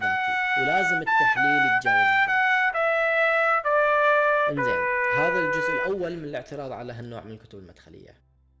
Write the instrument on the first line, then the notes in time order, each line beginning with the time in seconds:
trumpet
0.00 F#5
1.06 A5
1.36 F#5
1.85 G5
2.27 F#5
2.73 E5
3.64 D5
4.57 B4